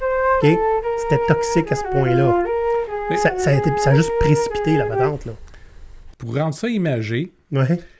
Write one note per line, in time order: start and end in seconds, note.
0.00 0.41 C5
0.41 0.82 A4
0.82 1.64 A#4
1.65 1.84 G#4
1.84 2.04 F#4
2.04 2.45 F4
2.45 2.86 A#4
2.87 3.28 G#4
3.28 3.48 F#4
3.51 3.90 G#4
3.90 4.49 A#4
4.49 4.91 G#4
4.91 5.12 G4